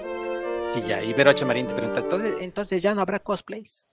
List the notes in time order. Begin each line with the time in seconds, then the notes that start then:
0.00 A3 F4 C5
0.41 A#3 D5
0.61 A#4
0.80 F3 A4 C5
1.04 E4
1.21 F#3 D4 D5
1.64 G3 A#4
1.84 G4
2.01 D3 A4
2.22 F#4